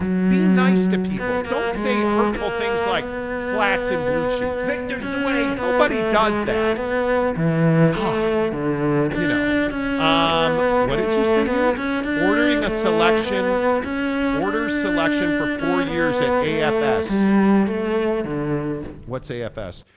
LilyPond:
\new Staff \with { instrumentName = "cello" } { \time 4/4 \tempo 4 = 102 fis2 b8 ais8 gis4 | ais4 b2.~ | b8 cis'4 b8 a8 gis8 a8 b8~ | b8 e4 a4 d4 d'8~ |
d'8 cis'4 b4 a4 b8 | cis'8 d'4 a4 b4 cis'8~ | cis'8 d'2 cis'8 b4 | a4 g4 a4 d4 | }